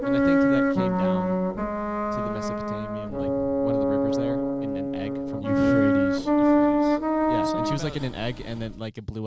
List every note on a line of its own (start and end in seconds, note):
0.00 0.75 C#4
0.75 1.53 F#3
1.56 3.10 G#3
3.10 5.42 C#3
5.42 6.19 C#4
6.24 7.00 D4
7.00 7.78 D#4